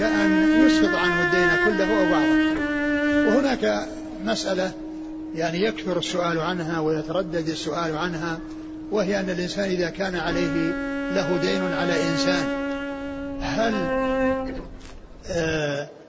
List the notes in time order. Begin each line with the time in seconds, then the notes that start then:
0.00 D#4
0.85 F4
1.70 D#4
2.57 D4
3.41 D#4
10.29 C#4
13.70 C4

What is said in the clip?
أن يسقط عنه الدين كله أو بعضه. وهناك مسألة يعني يكثر السؤال عنها ويتردد السؤال عنها وهي أن الإنسان إذا كان عليه له دين على إنسان هل آه،